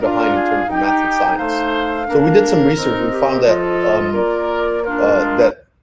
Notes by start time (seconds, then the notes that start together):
0.00 D4 F4 A#4 F5
0.34 G#4
0.67 D#4 G5
0.73 G4
1.37 A3 C5 F5
2.05 A#3 D4 A#4
2.76 C4 D#4 D#5
3.10 G4
3.43 F3 F4 A4
4.11 A#3 A#4 D5
4.83 D4 F4 A#4
5.18 G#3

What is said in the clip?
behind in terms of math and science. So we did some research. We found that um, uh, that